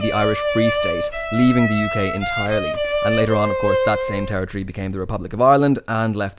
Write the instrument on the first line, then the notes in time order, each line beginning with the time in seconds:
violin
0.00 D5
1.12 E5
2.20 F5
2.50 D#5
2.76 D5
3.27 C5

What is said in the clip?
the Irish Free State, leaving the UK entirely. And later on, of course, that same territory became the Republic of Ireland and left